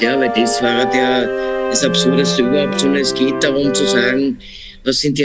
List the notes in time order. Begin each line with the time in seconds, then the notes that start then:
0.00 A#3 A#4 D5 F5
0.31 G#4
0.60 B3 G4 G5
1.20 C4 C5 D#5
1.79 F3 G#4 D5
2.37 G3 G4 B4
2.70 F4
2.98 C3 E4 G4 C5
3.60 G3 G4 B4 D5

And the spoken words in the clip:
ja, weil das war der, das Absurdeste überhaupt, sondern es geht darum zu sagen, was sind die